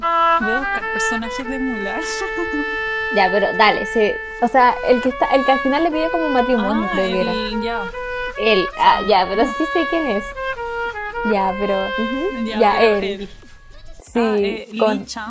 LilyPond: \new Staff \with { instrumentName = "oboe" } { \time 4/4 \tempo 4 = 148 e'4 fis'8 g'8 a'4 b'8 a'8~ | a'1~ | a'2.~ a'8 b'8~ | b'8 cis''2 b'4.~ |
b'8 cis''4 b'4 ais'4 b'8~ | b'8 cis''4 dis''4 cis''4.~ | cis''4. c''8 ais'4 gis'8 ais'8 | c''2. cis''4 | }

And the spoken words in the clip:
Voy a buscar personajes de Mulan. Ya, pero dale, se... O sea, el que está, el que al final le pide como matrimonio, Ah, creo que era. el- ya. Él, ah, ya, pero sí sé quién es. Ya, pero. Ya, Ya, pero él. él. sí, Ah, eh, con- Lee Chan.